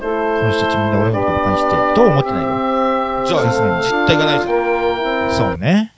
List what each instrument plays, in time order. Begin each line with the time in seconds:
0.00 bassoon A3, horn E4, saxophone A4, oboe C5
1.10 bassoon B3, horn D4, saxophone G4, oboe D5
2.23 horn C4, bassoon C4, oboe E5
3.34 bassoon A3, saxophone A4, oboe F5
3.87 bassoon D4, horn F4
4.46 bassoon A#3, saxophone A#4, oboe G5
4.97 bassoon C4, horn E4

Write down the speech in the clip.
この人たちみんな俺のことバカにして、とは思ってないよ。じゃあ、さすがに実態がないじゃん。そうね。